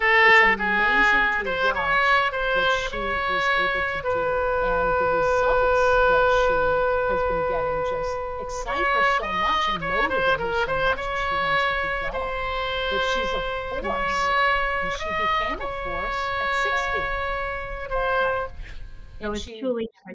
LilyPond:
\new Staff \with { instrumentName = "oboe" } { \time 4/4 \tempo 4 = 104 a'4 gis'4. c''8 cis''4 | c''4 cis''2 b'4~ | b'1~ | b'2. cis''4 |
dis''4 cis''8 c''8 ais'8 c''8 cis''4~ | cis''4 c''2. | cis''2 dis''4 cis''4~ | cis''2. c''4 | }